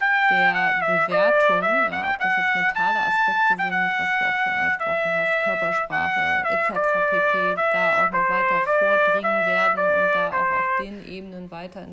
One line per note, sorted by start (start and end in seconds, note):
0.00 0.54 G5
0.54 0.81 F#5
0.81 1.08 E5
1.10 1.62 D5
1.62 1.89 E5
1.91 2.03 F#5
2.03 2.17 G5
2.19 2.74 F#5
2.74 3.57 A5
3.58 3.71 G5
3.71 4.79 F#5
4.79 5.89 E5
5.90 6.44 F#5
6.44 6.71 E5
6.75 7.56 D5
7.56 8.11 E5
8.12 8.66 C5
8.66 9.21 D5
9.23 9.76 E5
9.76 10.31 D5
10.32 10.87 C5